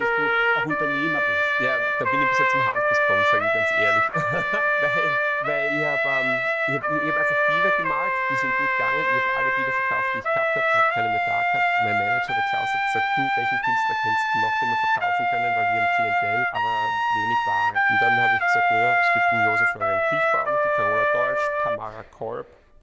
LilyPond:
\new Staff \with { instrumentName = "trumpet" } { \time 4/4 \tempo 4 = 88 ais'4 d''2 c''4 | d''4 e''4 d''2 | e''2 d''4. c''8~ | c''2. e''4 |
f''2 g''2 | a''2 f''2~ | f''16 ais''4.~ ais''16 g''4 f''4~ | f''4 e''4 d''2 | }